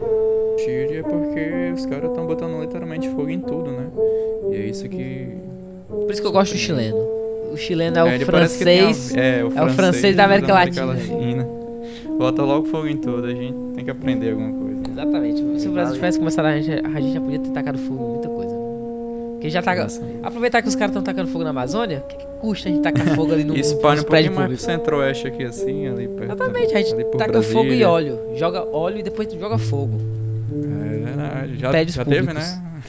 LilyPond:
\new Staff \with { instrumentName = "tuba" } { \time 4/4 \tempo 4 = 61 a4 d'8 c'8 b4 c'8 b8 | a8 g8 fis4 gis4 a4 | b4~ b16 c'4 f4 ais8.~ | ais16 dis'4 b4 c'4 d'8.~ |
d'16 dis'4 c'4 ais4.~ ais16~ | ais4 c'4 cis'4 d'4 | a4 ais4 g4 a4~ | a2 a,4 d4 | }